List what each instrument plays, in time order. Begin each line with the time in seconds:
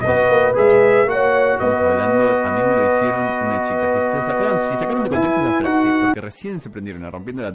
0.00 tuba B3, horn B4, trumpet D#5
0.07 trombone F#4
0.29 tuba A#3
0.54 tuba G#3, trombone G#4, trumpet E5
1.05 tuba A#3, trombone F#4, trumpet F#5
1.12 horn C#5
1.59 tuba B3, horn B4, trumpet D#5
5.11 trombone E4, tuba E4, trumpet G#5
5.63 tuba D#4, trombone F#4, trumpet F#5